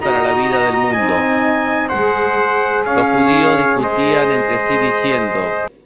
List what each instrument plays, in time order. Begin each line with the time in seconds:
0.00 double bass D#4, saxophone F#4, trumpet D#5 A#5
0.92 double bass C4, saxophone D#4, trumpet G#5
1.88 double bass G#3, saxophone G#4, trumpet C5 F#5
2.85 double bass C#4, trumpet C#5 F5
3.78 double bass G#3, trumpet C5 D#5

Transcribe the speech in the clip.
para la vida del mundo. Los judíos discutían entre sí diciendo,